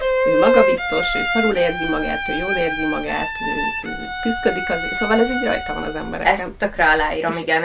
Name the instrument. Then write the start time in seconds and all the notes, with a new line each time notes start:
violin
0.00 C5
0.77 F5
1.54 G5
3.06 A5
3.84 F#5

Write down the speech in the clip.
ő magabiztos, ő szarul érzi magát, ő jól érzi magát, ő, ő küzdködik azért. Szóval ez így rajta van az embereken. Ezt tökre aláírom, és igen.